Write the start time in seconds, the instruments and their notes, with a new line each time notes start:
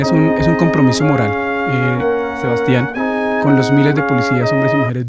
0.00 tuba C4, trombone D#4, horn G#4, trumpet D#5
0.98 trombone C#4, tuba C#4, trumpet F5
1.94 tuba A#3, horn A#4, trumpet F#5
2.94 tuba C4, trombone D#4, horn G#4, trumpet G#5
3.46 trumpet F#5
3.93 tuba C#4, trombone C#4, trumpet F5
4.40 trombone D#4, trumpet D#5